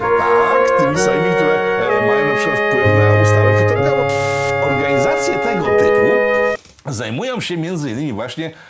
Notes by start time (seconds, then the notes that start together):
0.00 A#3 F4 A#4 C#5
0.49 C5
0.93 F#3 A#4 C#5 F#5
1.85 G#3 G#4 D#5
2.80 G#2 C5
3.74 C#3 C#5 F5
4.68 C#4
5.63 G#3 B4 D#5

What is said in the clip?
tak, tymi samymi, które e, mają na przykład wpływ na ustawę futerkową. Organizacje tego typu zajmują się między innymi właśnie